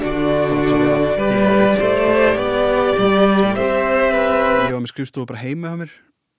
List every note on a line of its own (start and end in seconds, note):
0.00 1.16 D3
0.00 1.18 D4
0.00 1.17 F#4
0.00 3.54 D5
1.16 1.75 G3
1.16 4.71 G4
1.16 1.76 B4
1.79 2.35 A3
1.79 2.37 C5
2.35 2.94 B3
2.35 3.55 D5
2.97 3.56 G3
3.54 4.71 C4
3.54 4.12 C5
3.54 4.71 E5
4.12 4.70 B4